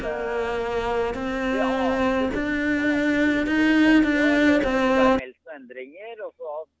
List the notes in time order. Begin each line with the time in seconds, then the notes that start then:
0.00 A#3
1.14 C4
2.34 D4
3.46 D#4
4.03 D4
4.64 C4